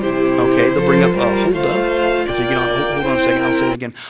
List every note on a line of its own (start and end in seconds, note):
0.00 0.75 C3
0.00 0.77 E4
0.00 0.75 G4
0.00 1.51 C5
0.75 1.12 F3
0.75 3.02 F4
0.75 1.14 A4
1.13 1.50 G3
1.13 1.52 A#4
1.50 2.25 A3
1.50 2.25 C5
1.50 2.27 F5
2.25 3.03 A#3
2.25 3.00 D5
2.25 3.75 G5
3.01 3.75 C4
3.01 3.75 E4
3.01 3.37 C5
3.37 3.75 A#4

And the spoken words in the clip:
Okay, they'll bring up uh, Huldah. If you get on, hold, on a second, I'll say it again.